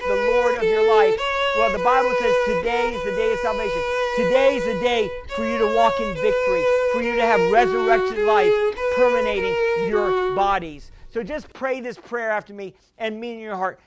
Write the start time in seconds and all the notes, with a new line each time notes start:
0.00 B4
0.59 A4
1.17 C#5
1.76 B4
2.65 A#4
2.91 B4
5.29 C#5
6.15 B4
7.01 A#4
7.56 F#4
8.15 G#4
8.76 B4
9.35 A#4
9.91 F#4